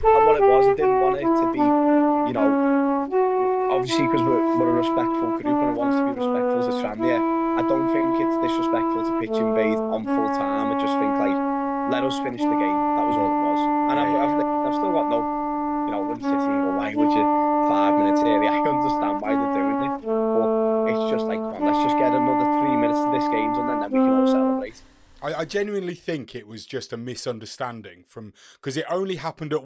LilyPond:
\new Staff \with { instrumentName = "saxophone" } { \time 4/4 \tempo 4 = 78 a'8 g'8 fis'8 e'8 d'4 cis'4 | fis'4 e'2 d'8 cis'8 | b4 e'2. | a4 cis'2. |
d'1~ | d'4 cis'4 d'2~ | d'4 cis'4 a2 | d'2. c'4 | }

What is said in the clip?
Uh, what it was, I didn't want it to be, you know, obviously because we're, we're a respectful group and I want to be respectful to Tranmere. I don't think it's disrespectful to pitch invade on full time. I just think like, let us finish the game. That was mm-hmm. all it was. And yeah, I've, yeah. I've, I've, still got no you know, when City and go, why would you five minutes early? I understand why they're doing it, but it's just like, come on, let's just get another three minutes of this game and then, then we can all celebrate. I, I genuinely think it was just a misunderstanding from because it only happened at